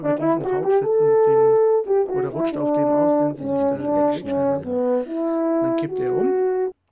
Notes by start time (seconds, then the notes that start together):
0.02 D4
0.19 E4
0.44 F#4
0.63 G4
0.83 A4
1.86 G4
2.08 F#4
2.33 E4
2.52 D4
3.38 C#4
3.78 D4
4.20 C#4
4.64 B3
5.06 E4
5.88 F#4